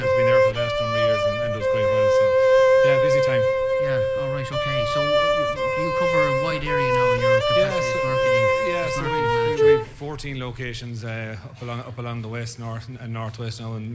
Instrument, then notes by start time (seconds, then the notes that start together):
violin
0.00 C5
0.55 D5
1.60 C5
4.52 D5
5.55 C5
6.65 B4
7.18 C5
7.40 D5
7.69 C5
9.03 A#4
9.56 A4